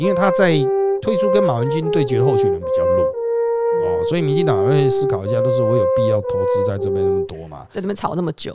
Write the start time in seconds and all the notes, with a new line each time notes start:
0.00 C5
0.49 G4
1.04 C5
1.57 A#4
1.82 G#4
2.08 G4
2.61 C5
3.13 A#4
4.16 G4
5.24 C5
6.23 B4
6.77 G4